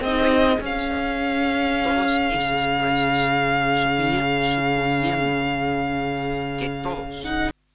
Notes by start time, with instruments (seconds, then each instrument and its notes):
0.00 cello C4, violin G#4 D#5
0.06 viola D#4
0.58 viola C#4, cello C#4
0.65 violin F5
2.34 cello C#3
7.23 viola D#4, violin F#5